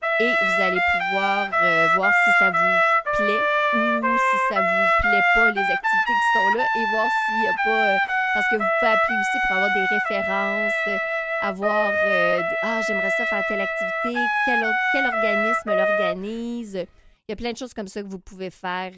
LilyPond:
\new Staff \with { instrumentName = "trumpet" } { \time 4/4 \tempo 4 = 119 e''4. f''8 g''4 e''4 | f''4 e''4 d''2 | c''4 e''4 f''4 g''8 a''8 | ais''4 a''2 g''4 |
fis''4 e''4 fis''2 | e''2. dis''4~ | dis''8 e''2.~ e''8 | gis''4 fis''4 e''4 dis''4 | }